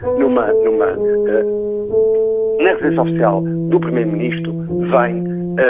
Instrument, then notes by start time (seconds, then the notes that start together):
tuba
0.03 B3
0.46 A3
0.95 G#3
1.90 A3
2.80 E3
4.69 F3